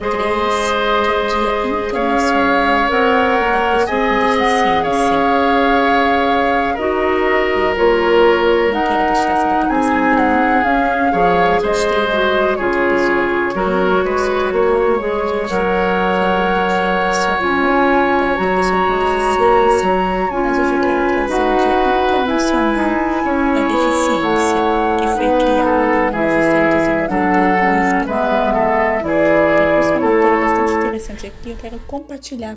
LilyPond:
<<
  \new Staff \with { instrumentName = "flute" } { \time 4/4 \tempo 4 = 62 dis''2 f''4 fis''4 | gis''8 fis''8 f''2 dis''4 | cis''4 fis''4 gis''8 fis''8 f''4 | dis''4 cis''2. |
fis''2 gis''4 ais''4~ | ais''4 gis''4 fis''4 gis''4~ | gis''4 fis''2 e''4 | fis''4 e''4 d''4 cis''4 | }
  \new Staff \with { instrumentName = "oboe" } { \time 4/4 c''2 cis''2 | dis''4 cis''2 ais'4~ | ais'2 gis'4. cis''8 | c''4 gis'4 ais'8 b'8 cis''4~ |
cis''1~ | cis''4. b'2~ b'8 | cis''2 b'8 a'8 gis'4 | a'4 b'8 a'8 gis'4 a'4 | }
  \new Staff \with { instrumentName = "clarinet" } { \time 4/4 gis'2. ais'4 | gis'2. fis'4 | f'4 dis'2 cis'8 gis'8~ | gis'8 fis'8 f'4 fis'4. gis'8 |
ais'2 f'4 fis'4~ | fis'4 f'4 fis'4 e'4~ | e'2 dis'4 e'4 | d'8 cis'8 b4 e'2 | }
  \new Staff \with { instrumentName = "bassoon" } { \time 4/4 gis2 cis'4 c'8 ais8 | c'4 cis'2 dis'4 | ais4 dis'4 c'4 cis'8 f8 | gis4 cis4 fis8 gis8 ais8 gis8 |
fis2 cis'4 fis8 gis8 | ais8 fis8 cis'4 dis'4 e'8 dis'8 | cis'8 b8 a4 b4 e4 | fis4 gis4 e4 a4 | }
>>